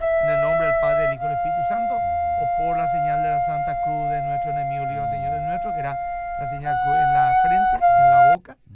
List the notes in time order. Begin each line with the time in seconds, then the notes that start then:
0.00 E5
1.13 F5
6.62 F#5
7.79 F5